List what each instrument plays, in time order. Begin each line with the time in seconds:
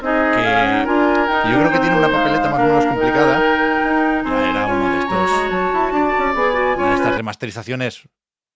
0.00 bassoon C4, clarinet D#4, oboe G#4, flute D#5
0.43 clarinet C#4, bassoon C#4, flute F5
0.63 clarinet D#4, flute F#5
0.84 bassoon D4, clarinet F4, oboe A#4, flute G#5
1.27 clarinet D#4, bassoon D#4, flute G5
1.52 bassoon D4
1.69 bassoon C4, oboe C5
1.92 bassoon A#3
2.12 bassoon G#3, flute F5
2.53 bassoon A#3, clarinet D4, oboe A#4
2.93 bassoon D#3, clarinet D#4, flute G5
3.83 bassoon D#4
4.23 bassoon C4, oboe C5, flute G#5
4.65 bassoon C#4, clarinet F4, oboe C#5
5.07 bassoon F#3, clarinet F#4, flute A#5
5.30 bassoon G#3
5.49 bassoon F#3, flute A5
5.73 bassoon E4
5.91 bassoon D4, oboe D5
6.18 bassoon C#4
6.34 bassoon B3, clarinet G#4, flute G#5
6.53 clarinet F#4
6.74 bassoon C#4, clarinet F4, oboe C#5
6.98 oboe B4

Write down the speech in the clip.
Que, que yo creo que tiene una papeleta más o menos complicada. Ya era uno de estos. Una de estas remasterizaciones